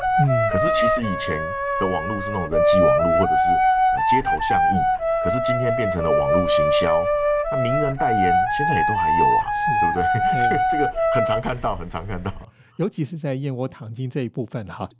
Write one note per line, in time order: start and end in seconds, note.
0.00 0.25 F#5
0.27 0.50 E5
0.50 0.99 D#5
1.02 2.50 C#5
2.51 2.98 D5
2.98 3.22 E5
3.22 3.96 F#5
3.96 4.21 A5
4.24 4.37 G5
4.39 4.48 A5
4.48 4.72 G5
4.72 4.97 F#5
4.98 5.97 E5
5.97 7.43 D5
7.43 7.93 E5
7.96 8.45 F#5
8.45 8.93 G#5
8.93 9.43 A5
9.45 9.94 G#5
9.94 10.93 F#5
10.93 11.43 E5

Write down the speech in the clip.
嗯，可是其实以前的网络是那种人际网络，或者是呃街头巷议，可是今天变成了网络行销。那名人代言现在也都还有啊，是对不对？这个 这个很常看到，很常看到， 尤其是在燕窝糖精这一部分哈。